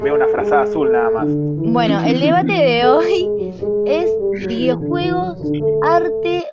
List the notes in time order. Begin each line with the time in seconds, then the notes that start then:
0.00 A3
0.39 G#3
0.79 A3
1.18 D3
1.56 E3
2.81 A3
3.19 G#3
3.38 F#3
3.60 G#3
4.00 A3
4.19 G3
4.41 F#3
4.58 E3
4.80 D3
5.00 E3
5.19 F#3
5.40 D3
5.59 A3